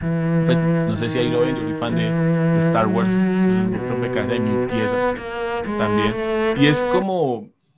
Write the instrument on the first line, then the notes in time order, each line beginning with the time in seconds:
cello
0.01 E3
0.94 D#3
1.91 E3
2.79 F#3
3.77 B2
4.69 B3
5.16 A#3
5.65 G#3
6.11 A3
6.56 B3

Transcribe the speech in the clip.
Pues no sé si ahí lo ven, yo soy fan de, de Star Wars, es un rompecabezas de mil piezas también. Y es como,